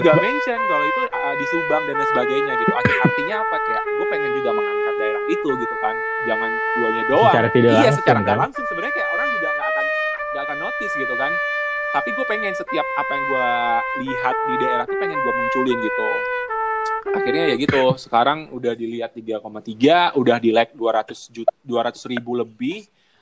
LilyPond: \new Staff \with { instrumentName = "trumpet" } { \time 4/4 \tempo 4 = 109 b'4 c''4 b'4. a'8 | gis'8 a'8 b'4 a'4 gis'4~ | gis'2 a'2~ | a'2.~ a'8 d''8~ |
d''4. dis''4 d''4.~ | d''2. c''4~ | c''4. b'8 a'4 g'8 c''8~ | c''8 b'4. a'4 g'4 | }